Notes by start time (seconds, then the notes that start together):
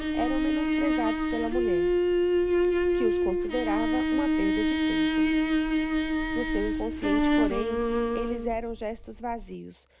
0.00 D#4
1.51 F4
3.49 D#4
7.03 D4
7.50 A#3